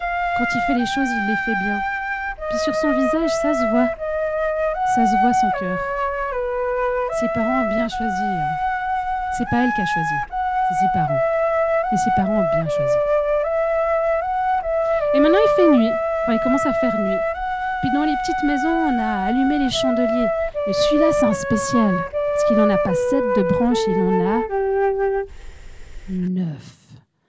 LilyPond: \new Staff \with { instrumentName = "flute" } { \time 4/4 \tempo 4 = 76 f''4 g''2 dis''4 | e''4 dis''4 fis''4 cis''4 | b'4 e''4 fis''2 | gis''4 fis''4 e''4 fis''8 e''8 |
d''4 e''4 fis''8 e''8 d''4 | e''2 fis''2~ | fis''4 e''4 d''4 cis''4 | d''4 b'4 a'4 g'4 | }